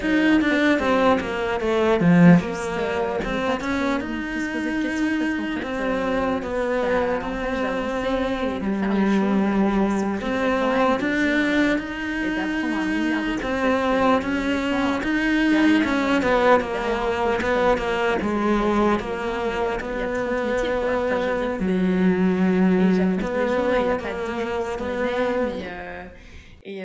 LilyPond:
\new Staff \with { instrumentName = "cello" } { \time 4/4 \tempo 4 = 75 dis'8 d'8 c'8 ais8 a8 f8 ais4 | c'8 cis'8 dis'2 c'4 | b4 c'4.~ c'16 g4~ g16~ | g8. c'4 d'4 dis'4~ dis'16~ |
dis'8. c'4 cis'4 dis'4 cis'16~ | cis'16 b8 ais4 b8 ais8 gis4 ais16~ | ais8. b2~ b16 fis4~ | fis4 b4 ais4 b4 | }